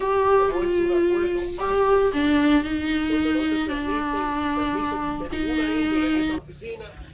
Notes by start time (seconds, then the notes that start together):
0.00 G4
0.51 F4
1.58 G4
2.13 D4
2.64 D#4
3.68 D4
5.31 D#4